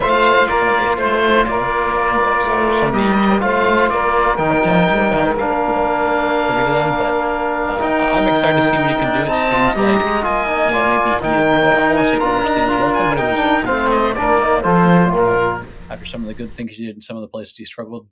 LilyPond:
<<
  \new Staff \with { instrumentName = "oboe" } { \time 4/4 \tempo 4 = 123 f''4 d''4 c''4 d''4~ | d''2 dis''4 f''4 | d''4 g''2 f''4~ | f''1 |
g''2. a''4 | ais''4 gis''2 g''4~ | g''8 gis''8 ais''4. gis''8 g''4 | f''8 dis''8 d''4 c''4 ais'4 | }
  \new Staff \with { instrumentName = "saxophone" } { \time 4/4 c''4 ais'4 c''4 ais'4~ | ais'2. c''4 | ais'1~ | ais'1~ |
ais'2. dis''4~ | dis''2 d''4 ais'4~ | ais'1 | c''4 ais'4 a'4 ais'4 | }
  \new Staff \with { instrumentName = "trombone" } { \time 4/4 f'1~ | f'2 g'4 f'4~ | f'4 dis'2 d'4~ | d'1 |
dis'2.~ dis'8 f'8 | g'4 f'8 dis'8 f'4 dis'4~ | dis'4 f'8 dis'8 f'4 dis'8 d'8 | c'4 d'8 dis'8 f'2 | }
  \new Staff \with { instrumentName = "cello" } { \time 4/4 a4 ais4 a4 ais4~ | ais4 a4 g4 a4 | ais4 dis8 f8 g8 dis8 ais4~ | ais1 |
dis'4 dis4 dis'8 d'8 c'4 | g8 gis8 ais2 dis4 | dis'4 d'2 dis'4 | a4 ais4 f4 ais,4 | }
>>